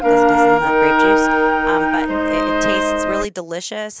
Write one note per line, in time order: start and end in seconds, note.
0.00 0.61 A#3
0.00 0.59 D4
0.00 2.08 A#4
0.00 0.59 F5
0.59 2.08 D#3
0.59 3.25 D#4
0.59 2.06 G5
2.07 3.25 G#3
2.07 3.25 C5
2.07 3.24 D#5